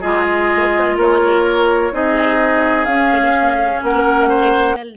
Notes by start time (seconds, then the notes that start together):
0.00 G#3 F4 G#4 D#5
0.96 A#3 A#4 C#5
1.91 C4 D#4 G#4 D#5
2.85 C#4 F5
3.82 A#3 A#4 F#5
4.28 C5